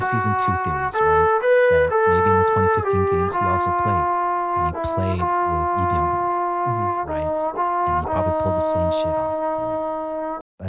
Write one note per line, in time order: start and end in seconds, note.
0.00 0.93 F#4
0.93 1.40 A4
1.41 1.89 B4
1.90 2.83 A4
2.83 3.31 G4
3.33 4.73 F4
4.73 5.18 E4
5.18 7.07 F4
7.07 7.54 D#4
7.56 8.03 F4
8.07 10.41 D#4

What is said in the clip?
season two theories, right? That maybe in the 2015 games he also played and he played with Lee Byung Hun hmm right? And he probably pulled the same shit off or whatever. But